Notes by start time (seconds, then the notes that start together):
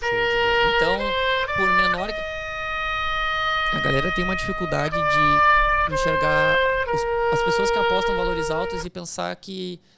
0.01 A#4
0.98 C5
1.47 D5
1.96 D#5
4.91 D5
5.91 C5
6.86 A#4